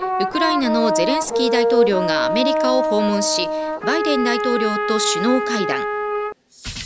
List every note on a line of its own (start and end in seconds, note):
0.00 0.32 F#4
0.32 0.63 F4
0.63 1.26 D#4
1.29 1.91 A#3
1.91 3.80 D#4
3.81 6.32 G#4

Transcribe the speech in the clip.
ウクライナのゼレンスキー大統領がアメリカを訪問しバイデン大統領と首脳会談。